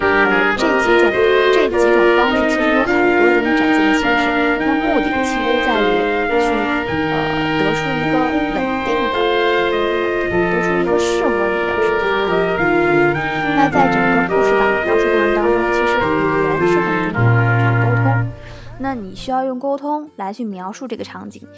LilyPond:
<<
  \new Staff \with { instrumentName = "trumpet" } { \time 4/4 \tempo 4 = 105 ais'4 dis''2 d''4 | dis''4 f''4 g''4 f''4 | g''2 f''2 | g''1 |
f''4 dis''2 d''4~ | d''4. dis''8 f''4 g''4 | f''4 dis''2 d''4 | c''2 ais'2 | }
  \new Staff \with { instrumentName = "oboe" } { \time 4/4 g'8 gis'8 ais'4 c''4 ais'4~ | ais'8 a'8 ais'2.~ | ais'4 c''2 ais'4~ | ais'2. c''4~ |
c''2 a'4 ais'4~ | ais'1 | a'4 ais'4 c''4 ais'4~ | ais'4 a'4 f'2 | }
  \new Staff \with { instrumentName = "viola" } { \time 4/4 d'4 g'8 f'8 fis'4 f'4 | dis'4 f'4 dis'4 d'4 | dis'2. d'4 | dis'1 |
f'1~ | f'4 g'4 f'4 dis'8 d'8 | c'4 g'4 f'2 | g'4 f'8 dis'8 cis'2 | }
  \new Staff \with { instrumentName = "tuba" } { \time 4/4 g4 c'8 ais8 a4 ais4 | c'4 d'4 dis'4 ais4 | dis'8 d'8 c'8 ais8 gis4 ais4 | dis2 dis'8 d'8 c'8 ais8 |
a2 f4 ais4~ | ais8 a8 g8 f8 dis8 d8 dis4 | f4 g4 a4 ais4 | dis4 f4 ais,2 | }
>>